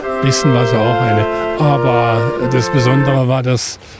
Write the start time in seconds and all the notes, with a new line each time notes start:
0.00 C4 G4 C5 E5
0.42 A#3
0.81 A3 F4 F5
1.19 E5
1.59 A#3 A#4 D5
2.39 F3 A4 C5
2.80 D#4